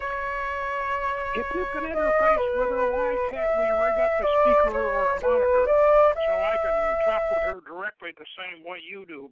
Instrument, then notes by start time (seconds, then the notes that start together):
flute
0.00 C#5
1.92 D#5
2.36 B4
3.34 E5
4.22 D5
4.72 C#5
5.22 B4
5.66 D5
6.15 E5